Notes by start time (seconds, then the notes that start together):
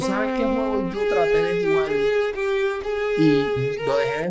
0.00 C4
0.93 G#4
1.63 G4
1.87 G#4
2.34 G4
2.83 G#4
3.77 A#4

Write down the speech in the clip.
sabes qué juego yo traté de jugar y lo dejé de